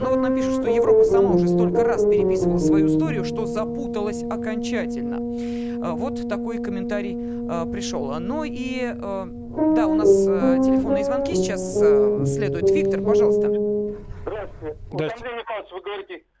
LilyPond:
\new Staff \with { instrumentName = "tuba" } { \time 4/4 \tempo 4 = 138 c'4. ais8 a8 g8 f4 | ais8 gis8 fis8 f8 dis4 ais4~ | ais1~ | ais1~ |
ais1~ | ais2 dis'4 g4 | c'4 cis'4 fis4 gis4 | cis4 g4 gis2 | }